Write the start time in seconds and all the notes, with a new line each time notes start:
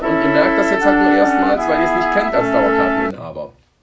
0.00 C#4 E4 A4 E5
0.78 D4 F#5
1.19 C#4
1.54 B3 E4 G#4 E5
2.31 A3 C#4 A4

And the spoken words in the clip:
Und ihr merkt das jetzt halt nur erstmals, weil ihr es nicht kennt als Dauerkarteninhaber.